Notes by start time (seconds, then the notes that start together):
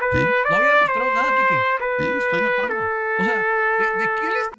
0.00 B4
0.44 D5
0.88 C5
1.79 B4
2.69 A4